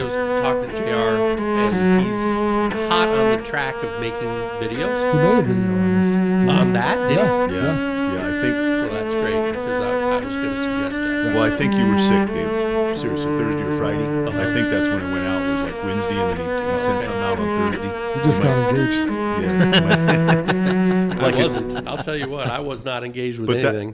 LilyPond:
\new Staff \with { instrumentName = "cello" } { \time 4/4 \tempo 4 = 88 b4 a4 gis8 fis8 gis4 | a4 ais2 b4 | fis2 b4 cis'4 | d'4 a4 b4 cis'4 |
d'4 g4 a4 d4~ | d4 d'4 cis'4 ais4 | b4 ais8 gis8 ais4 b8 dis'8 | gis8 fis8 e4 fis4 b,4 | }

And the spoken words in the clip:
I was talking to Jr. and he's hot on the track of making videos He made a video on this. didn't he? on that. Did Yeah. he? yeah, yeah. I think. Well, that's great because I, I was going to suggest that. Right. Well, I think you were sick, Dave. Seriously, Thursday or Friday. Uh-huh. I think that's when it went out. Was like Wednesday, and then he, he sent Okay. something out on Thursday. You're just You might- not engaged. Yeah, you might- I it- wasn't. I'll tell you what. I was not engaged with but anything.